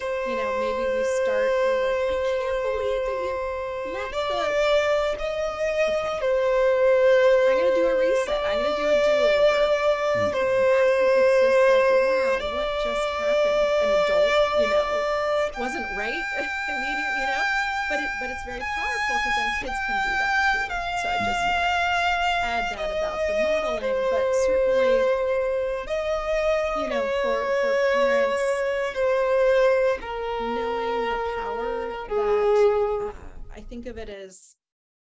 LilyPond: \new Staff \with { instrumentName = "violin" } { \time 4/4 \tempo 4 = 58 c''1 | d''4 dis''4 c''2 | d''2 c''2 | d''2. g''4~ |
g''2 gis''4 g''4 | f''2 dis''4 c''4~ | c''4 dis''4 cis''2 | c''4 ais'2 gis'4 | }